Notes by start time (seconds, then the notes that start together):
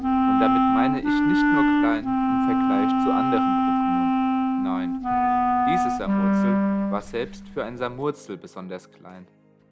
0.00 C4
1.00 D4
2.01 C4
5.01 B3
6.01 G3